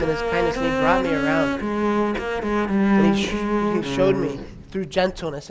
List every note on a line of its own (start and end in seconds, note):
0.00 0.55 A#3
0.55 1.04 C4
1.04 1.59 C#4
1.60 2.15 G#3
2.18 2.42 A#3
2.42 2.68 G#3
2.68 3.23 G3
3.30 3.82 G#3
3.82 4.36 C#3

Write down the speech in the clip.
and his kindness, and he brought me around. And he, sh- he showed me through gentleness